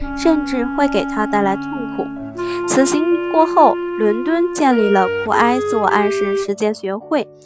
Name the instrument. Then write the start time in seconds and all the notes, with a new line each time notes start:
clarinet
0.01 C#4
2.34 F4
4.68 A#4
5.29 G#4
5.87 G4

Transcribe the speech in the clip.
甚至会给他带来痛苦。此行过后，伦敦建立了库埃自我暗示实践学会，